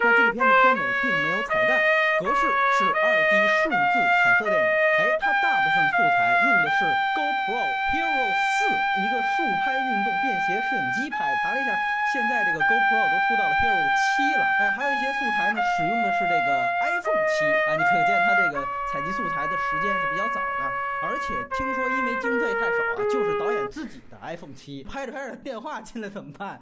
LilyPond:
\new Staff \with { instrumentName = "trumpet" } { \time 4/4 \tempo 4 = 81 ais'8 c''8 cis''4 dis''4 cis''4 | dis''4 f''4 dis''4 g''4 | f''4 g''2.~ | g''2. gis''4~ |
gis''4 g''2. | gis''4 f''2 dis''4 | f''4 cis''2.~ | cis''4 c''4 ais'4 gis'4 | }